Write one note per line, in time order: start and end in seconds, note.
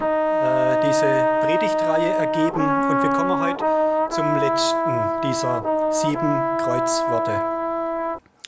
0.00 2.53 D#4
2.56 3.59 C#4
3.60 4.10 D#4
4.10 5.63 E4
5.63 6.14 D#4
6.14 8.19 E4